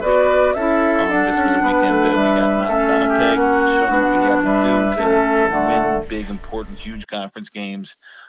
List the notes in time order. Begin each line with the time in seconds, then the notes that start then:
0.00 B3 F#4 B4 D5
0.53 C#4 E4 A4 E5
1.07 D4 F#5
1.36 C#4
1.61 B3 B4
1.87 A3
2.14 G3 E5
2.67 A3 C#4 A4
3.08 G4
3.34 A#3 F#4 F#5
3.88 B3 D4
4.43 G3 B4 E5
4.96 A3 C#4 A4
5.49 D3 A3 F#5